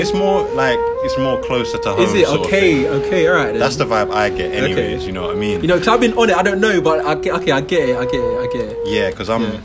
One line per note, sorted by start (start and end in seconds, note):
0.01 0.48 G#4
0.48 0.94 A#4
0.94 1.41 C5
1.41 2.34 A#4
2.36 3.74 G#4
3.74 5.15 F#4
5.15 5.62 G#4
5.64 7.73 F#4
7.73 8.66 B4
8.67 9.14 A#4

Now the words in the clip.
It's more like it's more closer to home. Is it sort of okay? Okay, all right. Then. That's the vibe I get, anyways. You know what I mean? You know, because I've been on it. I don't know, but I get. Okay, I get it. I get it. I get it. Yeah, because I'm Yeah.